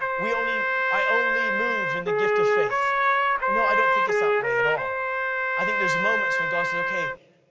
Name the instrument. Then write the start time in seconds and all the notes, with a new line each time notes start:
trumpet
0.00 C5
2.06 G#4
2.69 C#5
3.41 C5
4.08 G#4
4.42 A#4
4.77 C5